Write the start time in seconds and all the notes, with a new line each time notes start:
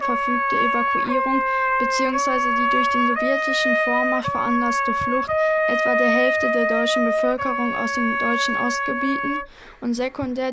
0.00 C#5
1.07 C5
2.12 C#5
3.15 D#5
4.22 C#5
5.27 D#5
7.37 C#5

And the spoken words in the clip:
verfügte Evakuierung bzw. die durch den sowjetischen Vormarsch veranlasste Flucht etwa der Hälfte der deutschen Bevölkerung aus den deutschen Ostgebieten und sekundär